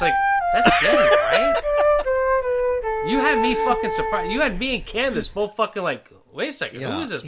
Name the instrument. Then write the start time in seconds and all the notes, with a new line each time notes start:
flute
0.00 G5
0.40 F5
0.83 D5
1.20 E5
1.62 D5
2.04 C5
2.41 B4
2.82 A4